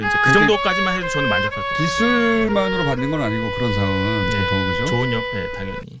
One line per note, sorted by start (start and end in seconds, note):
0.01 0.51 G#4
0.51 1.01 C#5
1.01 1.50 C5
1.50 2.47 C#5
2.47 2.97 A#4
2.97 5.82 B4